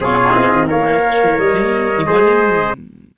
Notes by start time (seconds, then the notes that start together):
0.00 C#4 F4 G#4 C#5
0.33 C4 D#5
0.67 A#3 A#4 C#5 F5
1.38 G3 D#5
2.05 G#3 G#4 C5